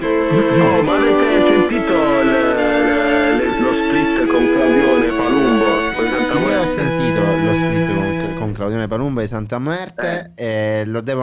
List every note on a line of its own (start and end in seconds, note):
0.00 0.85 A3
0.00 0.84 E4
0.00 0.87 A4
0.00 0.85 C5
0.84 1.69 B3
0.84 1.69 D4
0.84 1.28 G4
0.84 1.71 D5
1.28 1.70 F4
1.69 2.55 C#4
1.69 2.56 E4
1.69 4.23 A4
1.69 2.56 E5
2.55 3.38 D4
2.55 3.40 D4
2.55 3.40 F5
3.38 4.22 C#4
3.38 5.93 E4
3.38 4.24 A5
4.24 5.07 B3
4.24 5.09 G#4
4.24 5.08 G#5
5.07 5.92 A3
5.07 5.93 C#5
5.07 6.77 F#5
5.93 6.77 B3
5.93 6.77 D#4
5.93 8.47 B4
6.77 8.46 E3
6.77 8.47 E4
6.77 8.47 G#5